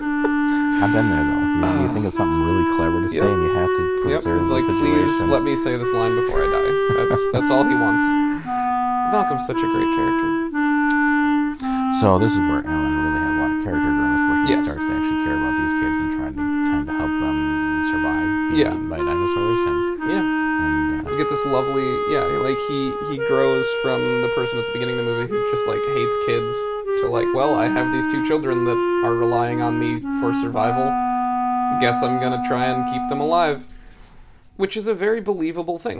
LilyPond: \new Staff \with { instrumentName = "clarinet" } { \time 4/4 \tempo 4 = 57 d'2 e'4 fis'4 | e'4. fis'8 g'4 d'4 | b4 e'4 d'4 c'8 d'8 | dis'4 d'4 dis'4. d'8 |
dis'2 f'4 dis'4 | gis'2 ais'2 | gis'4. g'16 f'16 dis'4 f'4 | dis'8 cis'8 b2. | }